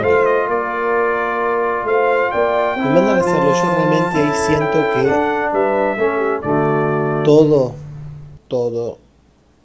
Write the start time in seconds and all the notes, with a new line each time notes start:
0.00 A3 F4 C5 F5
0.25 D#5
0.47 A#3 A#4 D5
1.83 A3 C5 F5
2.31 A#3 D5 G5
2.75 C4 E4 C5
3.20 F3 F4 A5
4.13 C#4 E4 A4
4.59 G5
5.04 D4 F#5
5.52 G3 B4 E5
5.97 A3 C#4 A4
6.17 G4
6.41 D3 A3 F#4 D5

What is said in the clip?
haría. Me mandan a hacerlo, yo realmente ahí siento que todo, todo,